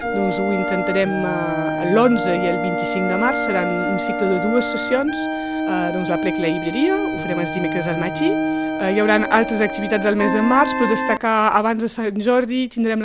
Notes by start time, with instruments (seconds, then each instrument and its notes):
0.00 tuba A#3, horn D4, trumpet A#4 F5
1.01 tuba D#3, horn D#4, trumpet G5
2.03 tuba A#3, horn D4, trumpet F5
5.06 tuba D#4, horn D#4, trumpet G5
7.14 tuba D#3
8.14 tuba D#4
9.17 tuba C#4
10.18 tuba C4, trumpet C5 A5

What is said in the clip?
Doncs ho intentarem uh, l'11 i el 25 de març, seran un cicle de dues sessions, uh, doncs la plec la llibreria, ho farem els dimecres al matí. Hi haurà altres activitats al mes de març, però destacar abans de Sant Jordi tindrem